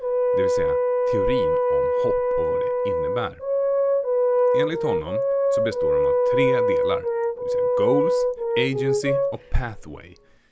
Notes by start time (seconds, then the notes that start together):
0.00 B4
3.39 C#5
4.03 B4
4.71 A#4
5.04 C#5
5.70 B4
7.02 A#4
7.37 B4
8.37 A#4
8.71 G#4
9.02 C#5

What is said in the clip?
det vill säga teorin om hopp och vad det innebär. Enligt honom så består de av tre delar, det vill säga Goals, Agency och Pathway.